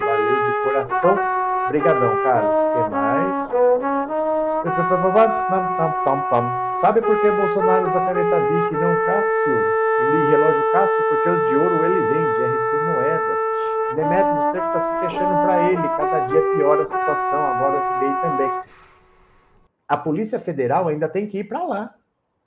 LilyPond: \new Staff \with { instrumentName = "trombone" } { \time 4/4 \tempo 4 = 103 gis'4. fis'16 f'16 fis'4 g'4 | dis'4 cis'4 b8 cis'8 dis'4 | fis'1 | gis'4 a'8 fis'8 gis'4 a'4~ |
a'1~ | a'1 | d'4 e'4 d'4 e'8 fis'8 | g'4 fis'2. | }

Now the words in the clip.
Valeu de coração. Obrigadão, Carlos. que mais? Sabe por que Bolsonaro usa caneta BIC e não Cássio? E relógio Cássio? Porque os de ouro ele vende, RC Moedas. Demetrios, o cerco está se fechando para ele. Cada dia piora a situação. Agora o FBI também. A Polícia Federal ainda tem que ir para lá.